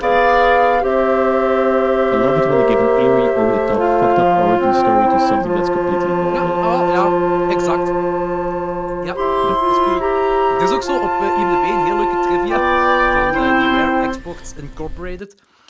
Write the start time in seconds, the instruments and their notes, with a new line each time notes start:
0.00 bassoon B3, clarinet G#4, oboe D5, flute F5
0.80 bassoon C4, clarinet G4, oboe C5, flute E5
2.50 bassoon A#3
3.34 bassoon A3
3.76 clarinet F4, flute F5
4.16 bassoon F3
4.58 bassoon C4, flute G5
5.01 clarinet E4
5.40 bassoon F3, clarinet F4, flute A5
9.14 bassoon E4, clarinet G4, flute C6
9.59 clarinet F4
9.99 clarinet G4, flute A#5
10.80 bassoon F4, clarinet F4, flute A5
12.48 bassoon B3, oboe D5, flute G5
13.29 clarinet E4, oboe C5
13.36 bassoon C4